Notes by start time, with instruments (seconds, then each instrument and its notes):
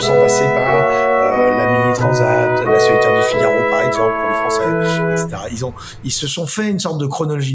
0.00 tuba G#3, trombone B3, horn B4, trumpet E5
0.65 tuba A#3, trombone F#4, horn C#5
1.31 tuba B3, horn B4, trumpet D#5
1.98 tuba B2, trombone D#4, horn F#4, trumpet B4
2.64 tuba A3, trombone F#4, horn B4, trumpet D#5
3.31 tuba G#3, trombone E4, trumpet E5
3.94 tuba A3, horn A4, trumpet C#5
4.61 tuba E3, trumpet B4
4.96 horn G#4